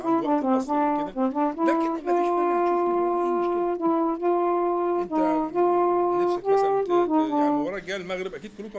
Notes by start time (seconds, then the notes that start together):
0.00 E4
0.22 D4
0.42 C4
0.65 D4
1.14 C4
1.32 D4
1.54 E4
2.01 F4
3.77 E4
4.17 F4
5.07 D#4
5.50 F4
6.41 G4
6.85 F4
7.06 D#4
7.27 D4